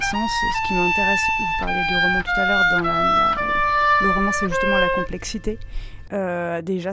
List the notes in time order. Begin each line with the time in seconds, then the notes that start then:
0.00 G5
0.13 A#5
0.54 A5
1.66 G5
2.26 F5
2.83 E5
3.36 D5
4.50 C5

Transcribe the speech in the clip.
sens. Ce qui m'intéresse, vous parliez du roman tout à l'heure, dans la, le roman, c'est justement la complexité. Déjà,